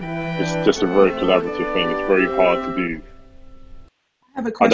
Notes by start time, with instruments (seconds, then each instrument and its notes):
0.00 cello E3, horn E4, viola B4, oboe G5
0.35 horn D4
0.74 cello A3, horn C4, viola A4, oboe F#5
1.07 oboe E5
1.43 cello B3, horn D4, oboe D5
1.79 viola G4
2.15 horn C4, cello C4, oboe E5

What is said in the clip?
it's just a very collaborative thing. It's very hard to do. I have a question.